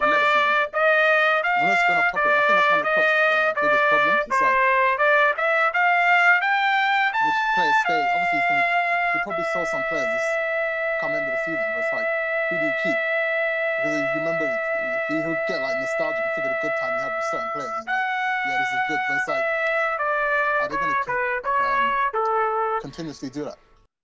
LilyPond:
\new Staff \with { instrumentName = "trumpet" } { \time 4/4 \tempo 4 = 84 d''4 dis''4 f''4 d''4 | dis''4 d''4 c''4 d''8 e''8 | f''4 g''4 a''4 f''4~ | f''4 e''2.~ |
e''1~ | e''1~ | e''4 fis''2 e''4 | d''4 cis''8 b'8 cis''4 a'4 | }